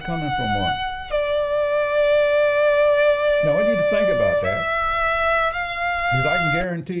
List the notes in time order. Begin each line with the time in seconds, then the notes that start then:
0.00 F#5
1.11 D5
4.43 E5
5.52 F5